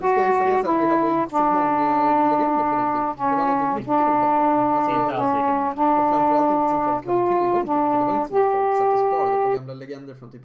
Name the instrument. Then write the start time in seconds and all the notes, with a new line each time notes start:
saxophone
0.01 F#4
0.63 E4
1.29 D4
3.15 C#4
3.84 D4
5.14 C#4
5.74 D4
7.03 F4
7.64 D4
8.29 G4